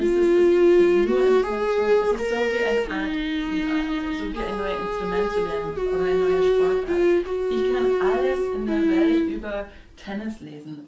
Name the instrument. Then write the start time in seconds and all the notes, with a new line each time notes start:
viola
0.00 F4
1.07 F#4
1.43 G#4
2.18 A#4
2.87 D#4
4.35 G#4
5.76 F#4
6.87 F4
7.26 F#4
8.67 E4